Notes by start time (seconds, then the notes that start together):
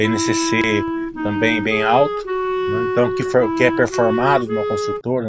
0.00 E4
1.12 D#4
1.67 G#4
2.24 F#4
3.38 E4
3.88 F#4
4.45 G#4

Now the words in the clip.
NCC também bem alto. Né? Então, o que, for, o que é performado de uma construtora,